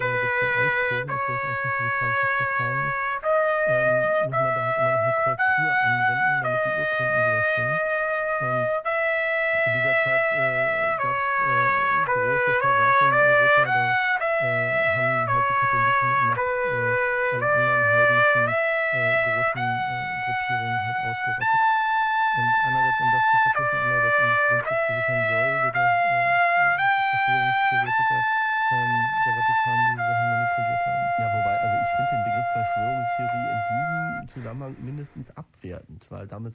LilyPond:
\new Staff \with { instrumentName = "trumpet" } { \time 4/4 \tempo 4 = 56 b'4 cis''2 dis''4 | e''4 fis''4 dis''2~ | dis''16 e''2 cis''4 b'8 cis''16~ | cis''16 d''8 fis''8 e''4 cis''4 b'8.~ |
b'16 d''4 e''4 fis''4.~ fis''16 | a''2 d''4 e''4 | f''4 g''4 a''2 | f''1 | }